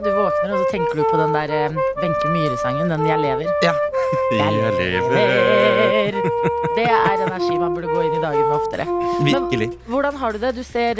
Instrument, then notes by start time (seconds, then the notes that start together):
saxophone
0.00 D5
0.49 C5
0.74 A#4
0.95 A4
1.47 A#4
1.74 C5
1.94 D5
2.94 A4
3.42 D5
3.91 C5
4.89 A#4
5.35 C5
6.11 A#4
6.84 A4
7.33 F4
7.82 A#4
8.28 A4
8.81 F4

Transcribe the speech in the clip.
du våkner, og så tenker du på den der eh, Wenche Myhre-sangen. Den 'Jeg lever'. Ja. Jeg lever. Det er energi man burde gå inn i dagen med oftere. Virkelig. Hvordan har du det? Du ser